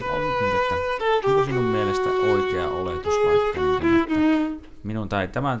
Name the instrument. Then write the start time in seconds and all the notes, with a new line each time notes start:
violin
0.00 B4
0.99 A4
1.23 G4
1.51 F#4
3.03 G#4
3.55 F#4
3.81 E4
4.07 D#4